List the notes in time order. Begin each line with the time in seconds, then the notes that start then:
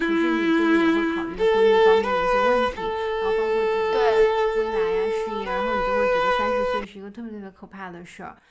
0.00 E4
1.38 A4
2.03 B4
2.76 A4
5.45 B4